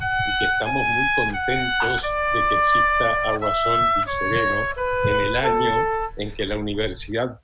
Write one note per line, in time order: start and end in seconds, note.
0.00 0.65 F#5
0.65 1.33 G#5
1.33 2.01 F#5
2.02 3.38 D5
3.41 4.06 E5
4.06 4.74 C#5
4.76 5.43 B4
5.43 6.11 A4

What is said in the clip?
y que estamos muy contentos de que exista Agua, Sol y Sereno en el año en que la Universidad